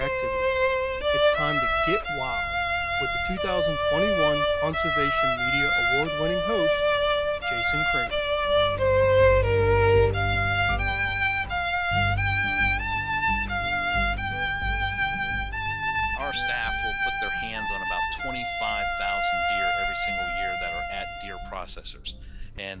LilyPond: \new Staff \with { instrumentName = "violin" } { \time 4/4 \tempo 4 = 89 c''4. d''8 e''4 f''4~ | f''4 d''2 e''4 | f''4 d''2 f''4 | d''4 c''4 ais'4 f''4 |
g''4 f''4 g''4 a''4 | f''4 g''2 a''4 | g''2 a''4 f''4~ | f''1 | }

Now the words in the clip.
activities. It's time to get wild with the 2021 Conservation Media Award winning host, Jason Creighton. Our staff will put their hands on about 25,000 deer every single year that are at deer processors. And